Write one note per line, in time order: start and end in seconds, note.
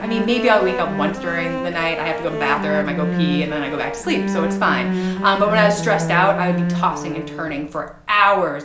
0.00 0.28 G3
0.28 0.55 A3
0.55 0.84 B3
0.85 1.14 G3
1.14 1.71 C4
1.73 2.28 A#3
2.28 2.56 A3
2.56 2.85 G3
2.87 3.45 F3
3.45 4.03 A#3
4.04 4.60 G3
4.60 5.16 F#3
5.16 5.45 G3
5.46 5.75 F3
5.75 6.33 E3
6.33 6.89 F3
6.89 7.47 D3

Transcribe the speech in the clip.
I mean, maybe I'll wake up once during the night. I have to go to the bathroom. I go pee, and then I go back to sleep. So it's fine. Um, but when I was stressed out, I would be tossing and turning for hours.